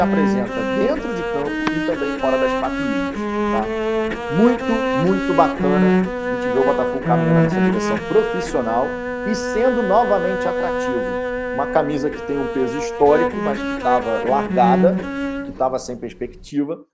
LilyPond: \new Staff \with { instrumentName = "cello" } { \time 4/4 \tempo 4 = 124 g4 c'4 ais4 dis'4 | cis'8 c'4 cis'4 gis4 a8~ | a8 ais4 c'4 cis'4 fis8~ | fis8 b2 e4 fis8 |
gis8 ais4 b2~ b8~ | b1~ | b4 ais2 b8 gis8 | cis'8 b8 ais8 gis8 fis4 cis'4 | }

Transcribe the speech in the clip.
apresenta dentro de campo e também fora das quatro linhas. Tá? Muito, muito bacana a gente vê o Botafogo caminhando nessa direção profissional e sendo novamente atrativo. Uma camisa que tem um peso histórico, mas que estava largada, que estava sem perspectiva